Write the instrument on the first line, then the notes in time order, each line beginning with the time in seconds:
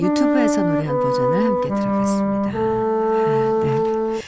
bassoon
0.00 D4
0.85 B3
1.68 G3
2.52 A3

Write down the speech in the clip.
유튜브에서 노래한 버전을 함께 들어봤습니다. 아, 네.